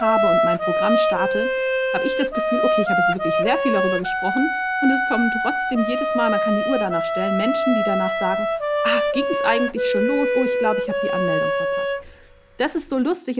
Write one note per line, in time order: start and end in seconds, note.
0.00 0.57 E5
0.58 1.15 D#5
1.15 2.29 C5
2.31 2.85 D#5
2.85 3.14 F5
3.18 3.44 D#5
3.44 4.01 C#5
4.03 5.74 F#5
5.74 6.88 D#5
6.88 8.59 E5
8.59 9.13 D5
9.13 9.70 C#5
9.75 10.87 B4
10.87 12.01 C#5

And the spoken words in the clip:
habe und mein Programm starte, habe ich das Gefühl, okay, ich habe jetzt wirklich sehr viel darüber gesprochen und es kommen trotzdem jedes Mal, man kann die Uhr danach stellen, Menschen, die danach sagen, ah, ging es eigentlich schon los? Oh, ich glaube, ich habe die Anmeldung verpasst. Das ist so lustig